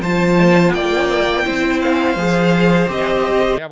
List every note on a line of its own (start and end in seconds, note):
0.00 0.71 F3
0.00 1.44 F4
0.00 0.73 C5
0.00 0.73 A5
0.73 1.45 A#3
0.73 1.45 D5
0.73 1.80 G5
1.44 2.15 C4
1.44 2.15 E4
1.44 3.58 C5
1.81 2.88 F5
2.15 2.87 F3
2.15 2.88 G#4
2.88 3.58 C4
2.88 3.58 G4
2.88 3.58 D#5